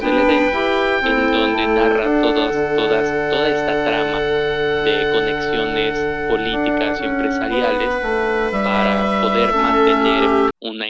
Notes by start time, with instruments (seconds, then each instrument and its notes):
0.00 bassoon B3, clarinet D4, viola B4, oboe G5
0.52 bassoon E4, clarinet G4
1.01 bassoon C4, clarinet E4, viola A4
1.52 bassoon A3
1.99 clarinet D4, bassoon D4, oboe F#5
2.50 bassoon D3
6.50 bassoon D4
6.99 bassoon C#4
7.50 bassoon B3, viola B4
8.02 bassoon A3
8.51 bassoon G3, oboe E5
9.50 bassoon A3, clarinet C#4, viola A4
10.02 viola G4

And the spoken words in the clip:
del Edén, en donde narra todas, toda esta trama de conexiones políticas y empresariales para poder mantener una